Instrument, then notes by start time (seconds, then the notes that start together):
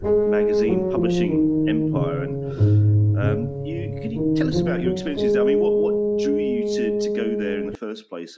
tuba
0.03 G#3
0.68 F#3
0.96 F3
1.28 D#3
1.93 C#3
2.57 G#2
3.22 C#3
4.16 D#3
4.53 F3
4.84 F#3
5.15 G#3